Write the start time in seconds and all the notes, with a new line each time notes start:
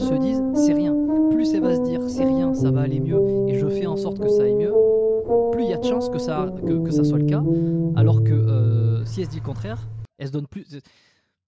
0.00 C4
0.53 D4
1.08 D#4
1.61 B3
2.17 C4
2.59 C3
3.10 G3
4.19 G#3
4.70 A3
5.28 A#3
5.82 B3
6.35 F#3
6.63 E3
6.89 D3
7.43 E3
7.95 A2